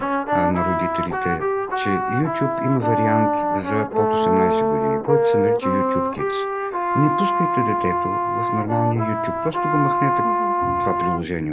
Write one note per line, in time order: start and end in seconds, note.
0.00 0.27 C#4
0.27 0.54 D4
0.54 1.10 E4
1.12 1.40 F#4
1.40 1.68 G4
1.70 2.25 F#4
2.25 2.81 E4
2.81 3.62 D4
3.62 3.90 C#4
3.92 5.04 A3
5.05 5.60 A#3
5.60 6.16 C4
6.18 6.72 G4
6.72 8.67 F4
8.67 8.95 D4
8.97 9.53 E4
9.53 11.21 F4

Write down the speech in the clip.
а, на родителите, че YouTube има вариант за под 18 години, който се нарича YouTube Kids. Не пускайте детето в нормалния YouTube. Просто го махнете uh-huh. това приложение